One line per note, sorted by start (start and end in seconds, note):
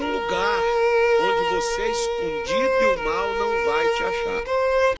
0.00 2.46 A#4
2.46 2.96 C5
2.96 4.44 A#4
4.45 4.95 C5